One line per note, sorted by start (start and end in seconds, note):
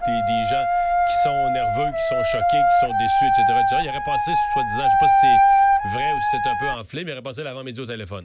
0.00 1.91 F5
1.91 2.38 E5
2.38 2.87 F5
2.87 3.84 G5
3.85 4.82 G#5
4.82 5.78 G5
5.78 6.75 G#5